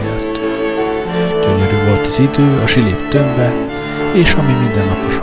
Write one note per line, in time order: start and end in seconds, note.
0.00 1.04 A3
0.00 1.04 E4
0.00 4.19 A4
0.00 1.07 C#5
1.04 1.30 F3
1.04 1.59 A3
1.04 1.57 D5
1.33 1.58 E3
1.57 2.10 D3
1.57 3.17 D4
1.57 2.09 F5
2.11 3.16 A3
2.11 3.67 E5
3.17 3.66 A2
3.17 3.69 C#4
3.66 4.19 D3
3.66 4.69 D4
3.66 4.20 F5
4.20 4.72 G3
4.20 4.68 A#4
4.20 5.20 E5
4.68 5.20 A3
4.68 5.20 C#4
4.68 4.94 A4
4.97 5.20 G4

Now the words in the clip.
ért. Gyönyörű volt az idő, a silip tömve, és ami mindennapos a